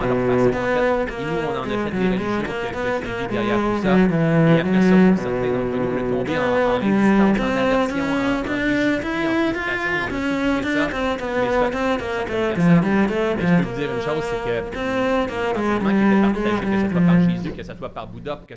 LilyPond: \new Staff \with { instrumentName = "cello" } { \time 4/4 \tempo 4 = 110 b,4 b4 ais4 gis8 fis8 | gis8 ais8 b8 ais8 gis4 fis8 e8~ | e8 fis4 b,2 b8~ | b8 g4 c'4 cis'4 d'8~ |
d'8 e'4 f'4 cis'4 d'8 | c'8 b4 c'8 ais8 a8 f8 g8 | a8 f8 ais2 c'4 | ais8 gis8 g4 gis8 g8 f4 | }